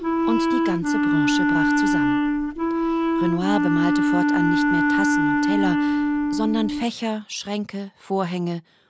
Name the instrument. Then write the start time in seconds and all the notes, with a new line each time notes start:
clarinet
0.00 E4
0.81 D4
2.55 E4
3.40 D4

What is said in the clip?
und die ganze Branche brach zusammen. Renoir bemalte fortan nicht mehr Tassen und Teller, sondern Fächer, Schränke, Vorhänge